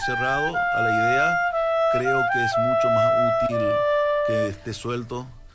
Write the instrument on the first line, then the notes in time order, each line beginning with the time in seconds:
clarinet
0.00 G5
0.53 F5
1.52 E5
2.03 F5
2.28 G5
2.52 E5
3.50 D5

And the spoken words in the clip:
cerrado a la idea. Creo que es mucho más útil que esté suelto